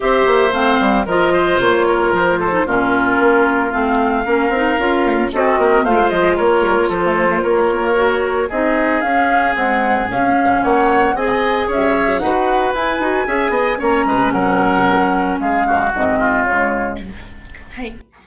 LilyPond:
<<
  \new Staff \with { instrumentName = "flute" } { \time 4/4 \tempo 4 = 113 e''4 f''4 dis''4 cis''4 | c''4 ais'2 f''4~ | f''2 dis''4 f''8 dis''8 | cis''4 c''4 cis''2 |
dis''4 f''4 fis''4 f''4 | fis''4 gis''4 e''4 fis''4 | gis''2 ais''4 fis''4~ | fis''4 f''4 dis''4 cis''4 | }
  \new Staff \with { instrumentName = "oboe" } { \time 4/4 c''2 ais'8 c''4 ais'8~ | ais'8 a'8 f'2. | ais'2 a'8 ais'8 c''4 | ais'4 a'4 ais'2 |
gis'1 | cis''4 dis''4 cis''4 b'4~ | b'4 e''8 dis''8 cis''8 b'8 ais'4~ | ais'4 gis'8 fis'4 f'4. | }
  \new Staff \with { instrumentName = "clarinet" } { \time 4/4 g'4 c'4 f'2~ | f'8. dis'16 cis'2 c'4 | cis'8 dis'8 f'4 fis'4 f'4~ | f'2. fis'4 |
dis'4 cis'4 gis4 cis'4~ | cis'4 gis'2 fis'4 | e'8 fis'8 gis'4 cis'2~ | cis'2 c'4 gis4 | }
  \new Staff \with { instrumentName = "bassoon" } { \time 4/4 c'8 ais8 a8 g8 f4 ais4 | f4 ais,4 ais4 a4 | ais8 c'8 cis'4 c'8 ais8 a8 f8 | ais4 f4 ais2 |
c'4 cis'4 c'4 cis'4 | ais4 c'4 cis'4 dis'4 | e'8 dis'8 cis'8 b8 ais8 gis8 fis4~ | fis4 gis4 gis,4 cis4 | }
>>